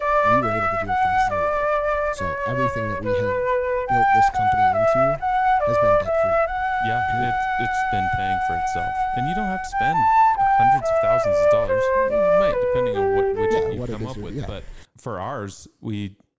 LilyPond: \new Staff \with { instrumentName = "flute" } { \time 4/4 \tempo 4 = 139 d''4 e''4 fis''4 d''4~ | d''4 cis''2 b'4~ | b'4 g''4 fis''4 e''4 | fis''4 d''4 e''4 fis''4~ |
fis''1~ | fis''2~ fis''8 g''8 a''4 | g''4 e''4 d''4 c''4 | d''4 b'4 g'4 a'4 | }